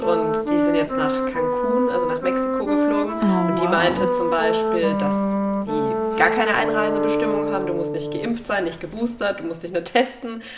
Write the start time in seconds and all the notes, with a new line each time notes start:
0.00 A3
0.44 D4
0.88 C4
1.32 B3
2.20 C4
2.64 D4
3.07 E4
3.94 B3
4.37 A3
4.80 G3
5.66 A3
6.56 D3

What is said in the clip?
Und die sind jetzt nach Cancun, also nach Mexiko geflogen. Oh, und die wow. meinte zum Beispiel, dass die gar keine Einreisebestimmung haben. Du musst nicht geimpft sein, nicht geboostert, du musst dich nur testen.